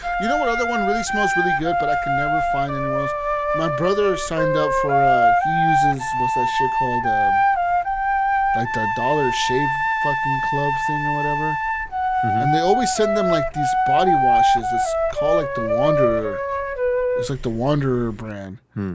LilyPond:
\new Staff \with { instrumentName = "flute" } { \time 4/4 \tempo 4 = 111 f''2 g''4 f''4~ | f''4 d''2. | c''4 f''4 g''4 a''4~ | a''4 g''4 f''8 g''4. |
a''1~ | a''2 fis''2 | e''4 fis''4 g''4 fis''8 e''8 | d''8 cis''8 d''4 cis''4 b'4 | }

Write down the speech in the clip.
You know what other one really smells really good, but I can never find anywhere else. My brother signed up for. uh He uses what's that shit called? Um, like the Dollar Shave fucking club thing or whatever. And they always send them like these body washes. It's called like the Wanderer. It's like the Wanderer brand.